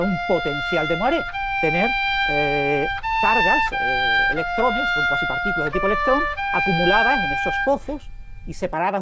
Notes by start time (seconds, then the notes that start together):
0.00 F5
1.32 G5
3.03 A5
3.72 G5
4.35 F5
5.72 D5
6.36 G5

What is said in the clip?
llama un potencial de Moiré, tener cargas, eh, electrones, son cuasi partículas de tipo electrón, acumuladas en esos pozos y separadas